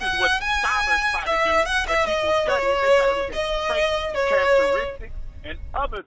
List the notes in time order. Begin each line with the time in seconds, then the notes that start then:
0.00 F#5
0.40 G#5
1.26 E5
1.65 F#5
1.87 E5
2.06 D#5
2.47 C#5
3.32 D#5
4.14 C#5